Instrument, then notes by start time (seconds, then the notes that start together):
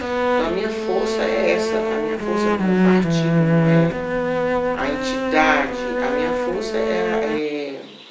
cello
0.00 B3
0.45 A3
2.19 G#3
2.58 F#3
3.03 E3
3.91 B3
4.79 C4
5.66 B3
6.53 A3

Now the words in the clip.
Então a minha força é essa, a minha força não é o partido, não é a entidade, a minha força é a, é